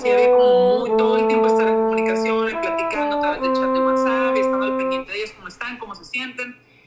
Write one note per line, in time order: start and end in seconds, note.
0.00 0.84 B3
0.84 2.52 A3
2.52 2.94 E4
2.94 3.36 D4
3.37 5.06 C4